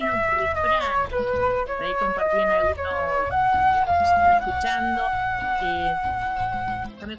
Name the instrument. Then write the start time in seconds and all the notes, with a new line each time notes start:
flute
0.00 E5
0.54 D#5
0.80 C#5
1.11 B4
1.66 C#5
2.18 D#5
2.76 C#5
3.30 F#5
3.86 F5
4.39 F#5